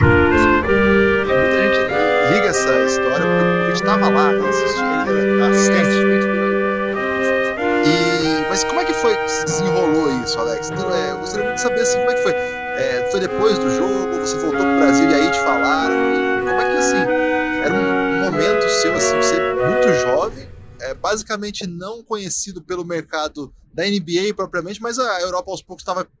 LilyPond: <<
  \new Staff \with { instrumentName = "trumpet" } { \time 4/4 \tempo 4 = 95 ais'8 c''8 d''4 dis''4 f''4 | dis''8 d''2~ d''8 c''4 | d''2. dis''4 | f''4 g''2 fis''4~ |
fis''1~ | fis''2. f''4~ | f''4 fis''4 gis''4 fis''4~ | fis''4 e''2 dis''4 | }
  \new Staff \with { instrumentName = "clarinet" } { \time 4/4 f'4 ais'4 c''4 d''4 | c''2 b'4 c''8 f''8 | b'2. c''4 | ais'1~ |
ais'2 b'2~ | b'4 gis'2.~ | gis'4 fis'2 b'4 | ais'4 b'4 cis''4 b'4 | }
  \new Staff \with { instrumentName = "clarinet" } { \time 4/4 d'4 g'2 gis'4 | g'4 gis'4 g'4. c'8 | g'1 | f'4 dis'2.~ |
dis'1~ | dis'2. cis'4~ | cis'2 b8 cis'8 dis'4 | cis'4 gis'4 fis'2 | }
  \new Staff \with { instrumentName = "double bass" } { \time 4/4 ais8 a8 g4 c'4 b4 | c'4 f4 g4 gis4 | g2. c'4 | d'4 dis'2 dis4~ |
dis4 fis4 b2~ | b4 c'2 cis'4~ | cis'4 ais4 b2 | fis4 gis4 ais4 b4 | }
>>